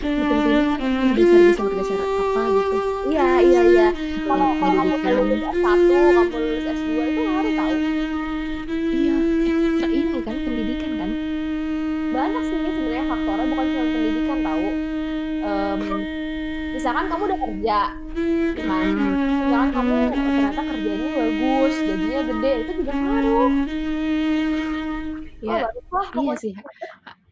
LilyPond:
\new Staff \with { instrumentName = "viola" } { \time 4/4 \tempo 4 = 76 d'4 c'8 f'8 g'2 | f'4 dis'2 f'4 | dis'2. e'4~ | e'4 dis'2.~ |
dis'1~ | dis'2. e'8 dis'8 | cis'4 b8 cis'8 dis'2~ | dis'4 cis'4 dis'2 | }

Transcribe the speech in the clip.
ditentuinnya kan berdasar bisa berdasar apa gitu. Iya, iya, iya. Kalau kamu pendidikan. lulus S1, kamu lulus S2 itu ngaruh tahu. Iya, ekstra ini kan pendidikan kan. Banyak sih sebenarnya faktornya bukan cuma pendidikan tahu. Em, misalkan kamu udah kerja, ya kan? Mm-mm. Misalkan kamu ternyata kerjanya bagus, gajinya gede, itu juga ngaruh. Oh, Ya, bagus lah iya sih.